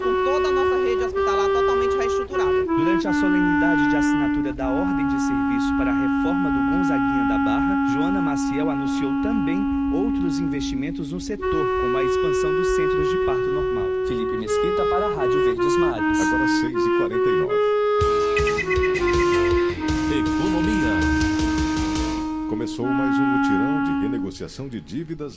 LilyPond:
\new Staff \with { instrumentName = "clarinet" } { \time 4/4 \tempo 4 = 79 fis'4. g'4. fis'8 e'8 | d'2 cis'2~ | cis'1~ | cis'2. fis'4~ |
fis'2. gis'4 | fis'8 f'8 dis'4 f'8 fis'8 gis'4~ | gis'8 fis'8 f'4 dis'2~ | dis'2 cis'2 | }